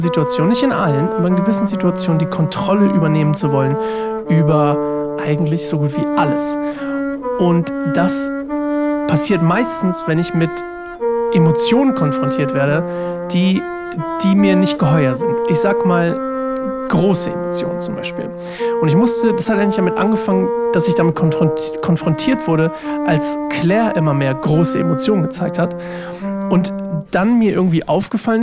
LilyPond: \new Staff \with { instrumentName = "bassoon" } { \time 4/4 \tempo 4 = 71 b4 a8 g8 fis4 g4 | a4 d2 d'4 | cis'8 b8 cis'4 d'4 e'4 | f'4 ais4 c'4 f4 |
f'8 e'8 d'8 c'8 ais4 c'4 | f2 ais4 a4 | ais4 dis4 dis'4 d'4 | dis'4 c'4 f4 g4 | }